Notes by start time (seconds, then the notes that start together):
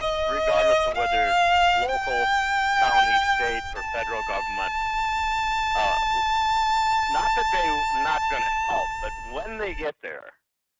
0.00 D#5
0.94 F5
1.87 G5
3.75 A5